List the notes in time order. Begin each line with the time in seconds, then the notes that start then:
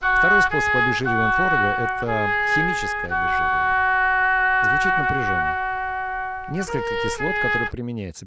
0.01 F#4
0.50 G#4
1.04 F#4
2.06 G#4
3.08 F#4
6.67 A#4
7.18 G#4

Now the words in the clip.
Второй способ обезжиривания творога— это химическое обезжиривание. Звучит напряженно. Несколько кислот, которые применяются.